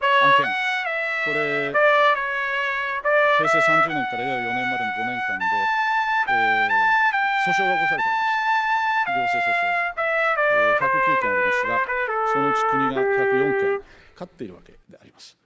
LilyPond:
\new Staff \with { instrumentName = "trumpet" } { \time 4/4 \tempo 4 = 139 cis''4 fis''4 e''2 | d''4 cis''2 d''4 | e''4 fis''2.~ | fis''8 a''2 g''4 a''8~ |
a''8 g''2 a''4.~ | a''4 f''2 e''4 | d''4 c''4 b'4 c''8 b'8 | a'2 g'2 | }